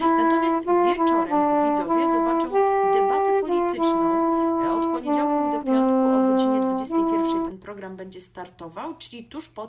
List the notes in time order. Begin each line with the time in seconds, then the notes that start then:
0.00 E4
0.64 F4
0.95 E4
1.27 D4
1.85 E4
2.49 G4
3.43 F4
3.74 E4
5.02 D4
5.62 C4
6.86 E4